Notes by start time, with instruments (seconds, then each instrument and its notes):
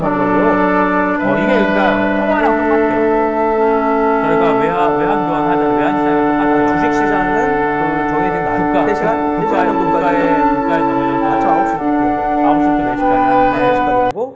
0.00 bassoon F#3, clarinet D4, oboe A4, flute D5
1.18 bassoon G3, oboe B4, flute E5
2.37 bassoon A3, oboe A4
3.55 clarinet C#4
4.71 bassoon D3, clarinet D4, flute F#5
8.26 bassoon D4
9.43 bassoon C#4, clarinet E4, flute A5
10.01 clarinet D4
10.60 clarinet E4
11.20 flute G5
11.77 bassoon D4, clarinet D4, flute F#5
12.95 bassoon B3, oboe B4, flute G5
13.56 flute F#5